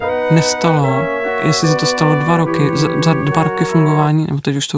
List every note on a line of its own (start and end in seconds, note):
0.00 0.81 B3
0.00 0.83 D#4
0.00 0.81 B4
0.00 0.82 F#5
0.81 1.61 A#3
0.81 1.23 C#4
0.81 1.63 C#5
0.81 1.62 E5
1.23 2.45 F#4
1.61 2.43 B3
1.61 3.27 B4
1.61 2.44 D5
2.43 3.26 E3
2.43 3.27 G4
2.43 4.07 C#5
3.26 4.07 F#3
3.26 3.69 F#4
3.26 4.07 A#4
3.69 4.07 E4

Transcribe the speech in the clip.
nestalo, jestli se to stalo dva roky, za, za dva roky fungování, nebo teď už to